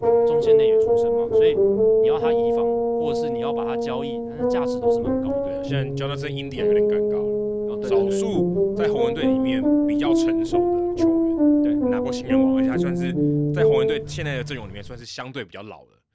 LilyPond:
\new Staff \with { instrumentName = "tuba" } { \time 4/4 \tempo 4 = 137 ais4 a4 ais4 a8 g8 | a4 ais2.~ | ais2 b4 ais8 c'8 | cis'4 cis2 gis4~ |
gis2 g4 f8 g8 | gis8 ais8 c'4 d'4 e'4 | f'4 e'4 d'4 b4 | c'4 f4 d4 a4 | }